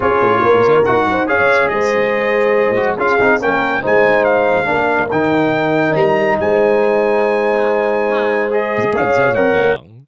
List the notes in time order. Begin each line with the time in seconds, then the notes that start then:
0.00 C#4 F4 G#4 C#5
0.42 A#3 A#4
0.85 D#4 F#4 F#5
1.11 C5
1.26 C#4 G#4 C#5 F5
1.68 G#3 C5 D#5
2.76 F#4
2.97 C#4 F4 G#4 F5
3.19 C4 D#4
3.40 A#3 C#4 A#4 G5
3.81 G#3 D#4 C5 G#5
4.24 F5
4.65 A#3 D4 A#4
5.11 D#3 D#4 G5
5.95 G3 A#5
6.40 G#3 C5 G#5
8.50 G#4 D#5
8.94 C#4 C#5 F5
9.34 C4 A#4 F#5
9.57 A#3